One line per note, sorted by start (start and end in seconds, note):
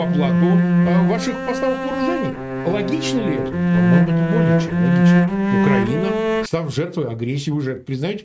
0.00 1.16 F3
1.16 2.33 C4
2.35 3.52 C3
3.52 4.07 F3
4.07 4.66 E3
4.71 5.28 F3
5.28 5.86 G3
5.86 6.45 A3